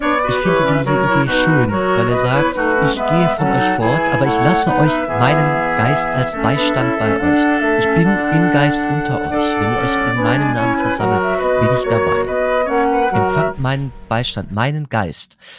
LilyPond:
<<
  \new Staff \with { instrumentName = "flute" } { \time 4/4 \tempo 4 = 142 d''4 cis''8 d''16 e''16 cis''4 b'4 | cis''4 dis''8 cis''8 b'4 e''4 | fis''4 gis''4 fis''4. e''8~ | e''1~ |
e''4 fis''4 e''4 fis''4~ | fis''1 | gis''2 fis''8 e''8 dis''4 | cis''4 dis''4 fis''4. e''8 | }
  \new Staff \with { instrumentName = "oboe" } { \time 4/4 cis''8 b'4. ais'4 fis'4 | ais'4 b'4 fis'4 b'4 | a'4 gis'4 cis''4 b'4 | gis'2. a'4~ |
a'1~ | a'2 d''2~ | d''4 cis''8 b'8 ais'4 b'4 | cis''4 b'4 cis''8 b'8 ais'4 | }
  \new Staff \with { instrumentName = "clarinet" } { \time 4/4 d'8 fis'8 g'8 cis'8 fis'8 e'8 dis'4 | fis'4. e'8 dis'8 cis'8 b4 | cis'8 dis'8 e'2 dis'4 | b2. cis'8 d'8 |
e'8 cis'8 d'4. cis'8 d'4~ | d'2 a'2 | d'4 e'4 fis'2~ | fis'2 cis'4 fis'4 | }
  \new Staff \with { instrumentName = "bassoon" } { \time 4/4 b4 e4 fis4 b,4 | fis4 b4 a4 gis4 | fis4 e4 a4 b4 | e2. a8 b8 |
cis'8 a8 d'4 a4 d4~ | d2 d'4 cis'4 | b8 gis8 cis'4 fis4 b4 | ais4 b4 ais4 fis4 | }
>>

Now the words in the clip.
ich finde diese Idee schön, weil er sagt, ich gehe von euch fort, aber ich lasse euch meinen Geist als Beistand bei euch. Ich bin im Geist unter euch. Wenn ihr euch in meinem Namen versammelt, bin ich dabei. Empfangt meinen Beistand, meinen Geist.